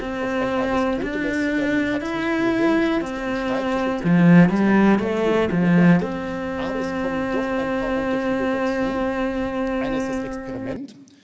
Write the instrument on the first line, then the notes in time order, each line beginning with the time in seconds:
cello
0.00 C4
1.02 D4
2.00 E4
3.01 C4
4.03 F3
4.49 G3
4.99 A3
5.51 F3
6.01 C4